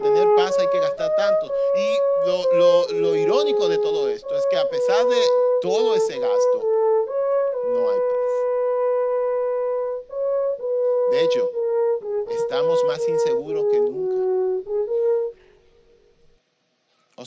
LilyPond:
\new Staff \with { instrumentName = "horn" } { \time 4/4 \tempo 4 = 125 gis'4 cis''4 dis''4 cis''4~ | cis''4 c''4 gis'2~ | gis'8. cis''4 b'2 a'16~ | a'8. b'4 a'4 cis''4 b'16~ |
b'1~ | b'4 cis''4 b'2 | ais'4 gis'8 ais'8 b'4 ais'4 | gis'4 fis'4. gis'8 ais'4 | }